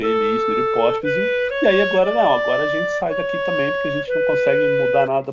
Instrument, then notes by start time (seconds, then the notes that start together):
clarinet
0.01 A4
1.02 B4
1.50 C#5
2.02 D5
3.08 C#5
4.07 B4